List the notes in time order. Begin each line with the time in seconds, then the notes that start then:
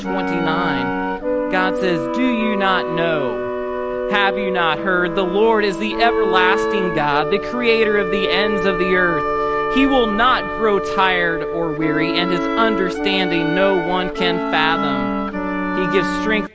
0.00 F#3 C#4 A#4 F#5
1.18 B3 D4 B4 D5
1.77 E4
2.36 F#4
4.72 G#3 E4
5.88 A3 A4 C#5
7.07 D3 F#4 D5
11.77 C#4 E4 E5
12.94 D4 F#5
14.13 A3 C#4 E5
14.74 G3
15.30 F#3 D4 D5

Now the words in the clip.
29. God says, Do you not know? Have you not heard? The Lord is the everlasting God, the creator of the ends of the earth. He will not grow tired or weary, and his understanding no one can fathom. He gives strength